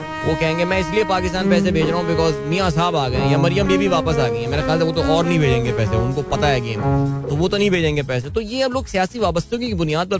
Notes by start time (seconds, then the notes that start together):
0.00 D#4
1.36 G3
1.84 G#3
3.17 C#3
3.65 C#4
3.84 C4
4.07 A#3
4.56 C4
4.98 C#4
5.22 C4
5.41 A#3
5.65 G#3
5.85 F#3
6.34 G#3
6.79 C#3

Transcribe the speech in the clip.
वो कहेंगे, मैं इसलिए पाकिस्तान पैसे भेज रहा हूँ बिकॉज़ मियाँ साहब आ गए या मरियम भी वापस आ गई है। मेरे ख्याल से वो तो और नहीं भेजेंगे पैसे, उनको पता है गेम। तो वो तो नहीं भेजेंगे पैसे। तो ये अब लोग सियासी वाबस्तगी की बुनियाद पर